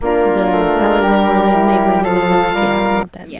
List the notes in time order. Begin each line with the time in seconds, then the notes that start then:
0.01 A#3 D4 F4 A#4
0.51 A3
1.02 G3 G4
1.51 E4
2.02 F3 F4 A4 F5
2.53 G3 A#4